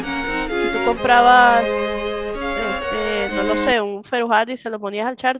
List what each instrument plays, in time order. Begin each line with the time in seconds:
0.00 cello A#3, viola C#4, violin A#4 F#5
0.26 cello C4, viola D#4
0.48 cello C#4, viola F4, violin G#4 F5
0.73 viola F#4, violin A#4
0.96 cello G#3, viola G#4, violin C5 D#5
2.34 cello C#4, violin C#5
2.41 violin F5
2.59 cello C4
2.81 cello A#3, viola A#4, violin F#5
3.28 cello G#3, viola D#4, violin C5